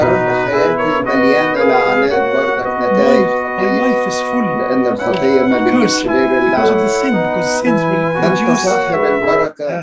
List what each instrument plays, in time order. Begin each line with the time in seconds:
0.00 tuba B2, trombone D#4, horn F#4, trumpet B4
0.50 tuba B3, trombone E4, horn G#4
0.77 horn A#4, trumpet C#5
1.05 trombone F#4, horn B4, trumpet D#5
1.56 tuba A#3, trombone G#4, trumpet F5
1.84 tuba G#3
2.09 tuba A#3, trombone F#4, horn C#5, trumpet F#5
2.62 tuba B3, horn B4, trumpet D#5
4.97 tuba C#4, trombone E4, trumpet F#5
5.50 tuba D#4, trombone F#4
6.04 tuba E4, trombone E4, trumpet G#5
6.55 tuba A3, horn C#5, trumpet F#5
7.08 tuba B3, trombone D#4, horn B4
7.62 tuba E3, trombone E4, trumpet G#5
8.14 tuba B3, trombone F#4
8.66 tuba A#3, horn C#5, trumpet F#5
8.93 tuba G#3, horn B4, trumpet E5
9.21 tuba C#4, trombone E4, horn G#4